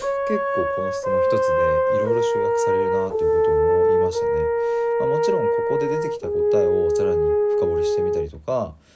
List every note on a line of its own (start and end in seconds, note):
0.00 1.03 C#5
1.03 2.05 C5
2.05 3.09 A#4
3.10 4.12 A4
4.12 6.19 A#4
6.22 8.29 G#4